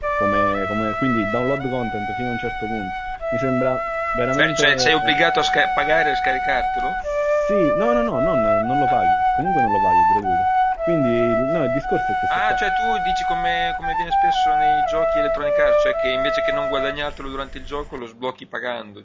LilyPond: \new Staff \with { instrumentName = "flute" } { \time 4/4 \tempo 4 = 113 d''4 e''2 fis''4~ | fis''2 e''2~ | e''4 fis''2.~ | fis''4~ fis''16 d''2 e''8.~ |
e''16 fis''4. g''8 a''4 fis''8.~ | fis''16 e''2 fis''4.~ fis''16~ | fis''2 g''16 a''16 g''8 fis''4 | e''4 d''4 e''2 | }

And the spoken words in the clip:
Come, come... quindi download content fino a un certo punto. Mi sembra veramente. Cioè, sei obbligato a sca- pagare e scaricartelo? Sì, no, no, no, non, non lo paghi. Comunque non lo paghi, è gratuito. Quindi no, il discorso è questo. Ah, qua. cioè tu dici come, come, viene spesso nei giochi Electronic Arts, cioè che invece che non guadagnartelo durante il gioco lo sblocchi pagando.